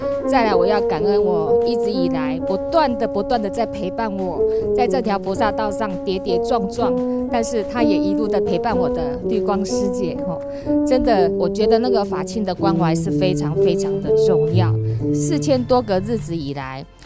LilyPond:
\new Staff \with { instrumentName = "tuba" } { \time 4/4 \tempo 4 = 124 cis'8 c'8 ais4 gis4 ais4 | c'4 cis'2.~ | cis'4 a8 gis8 fis4 cis'4~ | cis'4 ais4 b4 cis'4 |
d'4 gis8 ais8 b4 fis4 | b4 cis'4 d'4 g4 | a8 g8 fis4 e4 d4 | g4 a4 a,4 d4 | }